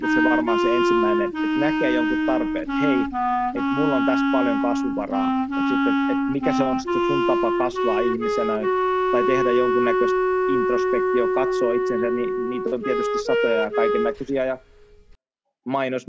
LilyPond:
\new Staff \with { instrumentName = "clarinet" } { \time 4/4 \tempo 4 = 136 dis'4 f'2 dis'4~ | dis'2 cis'4 b4 | cis'2.~ cis'8 c'8~ | c'8 cis'2 c'4 f'8~ |
f'4. fis'4 gis'4 fis'8~ | fis'1~ | fis'1~ | fis'4 gis'4 ais'4 gis'4 | }